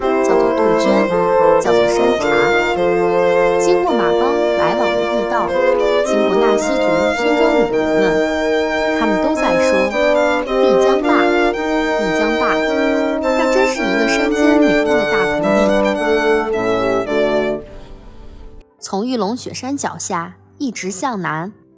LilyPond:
<<
  \new Staff \with { instrumentName = "violin" } { \time 4/4 \tempo 4 = 109 c''2. d''8 dis''8 | f''4 c''2 d''4~ | d''2 c''8 d''8 dis''4 | f''2 g''2~ |
g''4 gis''4 g''8 f''8 dis''4 | f''4 g''2. | a''4 g''4 fis''8 g''8 fis''4 | e''8 fis''16 g''16 fis''4 e''4 d''4 | }
  \new Staff \with { instrumentName = "horn" } { \time 4/4 g'4 a'8 ais'8 c''4 f'4 | ais'4 a'2 ais'4~ | ais'2 gis'4 g'4 | c''4 ais'2.~ |
ais'4 c''4 d''4 c''4 | ais'1 | c''4 ais'8 a'2~ a'8 | b'4 a'4. g'8 fis'4 | }
  \new Staff \with { instrumentName = "horn" } { \time 4/4 e'2 a'4 ais'4 | f'1~ | f'2. dis'4~ | dis'4 d'4 dis'2~ |
dis'2 d'4 g'4 | f'4 dis'2.~ | dis'4 e'4 d'2~ | d'2 cis'4 a4 | }
  \new Staff \with { instrumentName = "bassoon" } { \time 4/4 c'8 ais8 a8 g8 f8 e8 ais,8 c8 | d8 dis8 f2 ais4~ | ais2 b4 c'8 ais8 | gis4 ais4 dis2 |
dis'4 c'4 b4 c'4 | d'4 dis'2 cis'4 | c'4 cis'4 d'4 d4 | g4 a4 a,4 d4 | }
>>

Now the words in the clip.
叫做杜鹃，叫做山茶。经过马帮来往的驿道，经过纳西族村庄里的人们，他们都在说：“丽江坝，丽江坝。”那真是一个山间美丽的大盆地。从玉龙雪山脚下一直向南